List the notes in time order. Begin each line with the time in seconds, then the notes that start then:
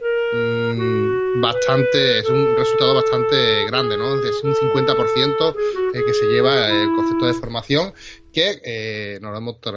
0.00 A#4
0.76 F#4
1.50 B4
2.23 A4
3.70 G#4
4.41 A4
5.54 G#4
5.73 F#4
5.94 G#4
6.66 E4